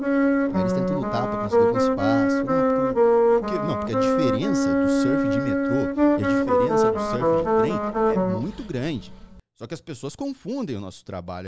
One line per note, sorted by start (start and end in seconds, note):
0.00 0.48 C#4
0.53 1.00 F#3
1.00 1.48 G#3
1.50 1.73 A#3
1.73 1.96 C4
1.96 2.44 C#4
2.46 2.94 C4
2.94 3.40 A#3
3.40 3.89 G#3
3.91 4.39 C4
4.39 5.95 C#4
5.95 6.19 D4
6.20 6.44 C#4
6.47 6.68 B3
6.68 6.92 A3
6.94 7.18 G#3
7.19 7.43 E3
7.44 7.67 A3
7.67 7.92 G#3
7.93 8.14 A3
8.14 8.38 F#3